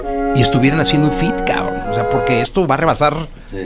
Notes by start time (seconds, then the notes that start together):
0.00 C#4 G#4 F5
0.62 F#3 A#4 F#5
1.83 G#3 G#4 B4 F5